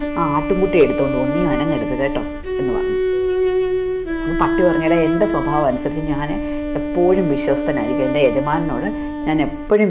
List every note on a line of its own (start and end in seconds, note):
0.00 2.43 D4
2.44 4.05 F#4
4.05 5.67 E4
5.68 9.71 D4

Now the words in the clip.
ആ ആട്ടുംകുട്ടി എടുത്തുകൊണ്ട് പോകും നീ അനങ്ങരുത് കേട്ടോ എന്ന് പറഞ്ഞു. അപ്പോൾ പട്ടി പറഞ്ഞിടാ എന്റെ സ്വഭാവം അനുസരിച്ച് ഞാൻ എപ്പോഴും വിശ്വസ്തനായിരിക്കും. എന്റെ യജമാനോട് ഞാൻ എപ്പോഴും